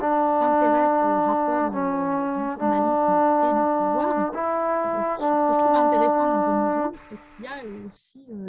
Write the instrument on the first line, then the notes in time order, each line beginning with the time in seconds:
trombone
0.00 D4
1.72 C#4
2.58 D4
4.33 E4
5.19 D4